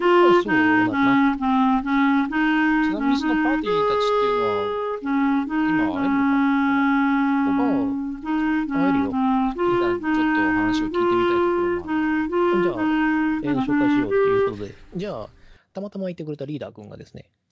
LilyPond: \new Staff \with { instrumentName = "clarinet" } { \time 4/4 \tempo 4 = 132 f'4 dis'4 cis'4 c'4 | cis'4 dis'4. cis'8 dis'4 | gis'2. cis'4 | dis'4 cis'2.~ |
cis'2 dis'4 cis'4 | c'4 f'4 dis'2 | f'2 dis'4 f'4 | dis'4. d'16 c'16 d'4 g'4 | }